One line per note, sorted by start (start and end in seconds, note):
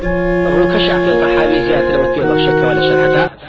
0.00 1.09 F3
0.00 2.19 F4
0.00 1.64 C#5
0.00 2.21 G#5
1.09 2.18 A#3
1.65 2.18 C5
2.18 3.27 D#3
2.18 3.27 F#4
2.18 2.72 A#4
2.18 3.27 F#5
2.74 3.27 C5